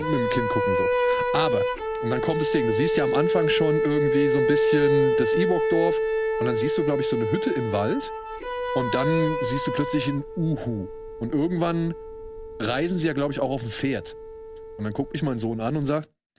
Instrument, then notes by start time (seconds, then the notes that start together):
violin
0.00 B4
1.79 A4
8.42 B4
10.18 A4